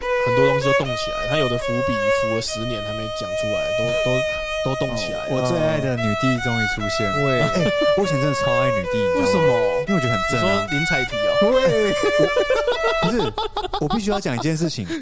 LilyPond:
\new Staff \with { instrumentName = "violin" } { \time 4/4 \tempo 4 = 146 b'4. cis''8 dis''2 | cis''2 dis''2~ | dis''1~ | dis''2~ dis''8 e''4 fis''8~ |
fis''8 e''2 d''4 cis''8~ | cis''4. b'2~ b'8 | e''2 fis''4 d''4 | c''8 d''2~ d''8 e''4 | }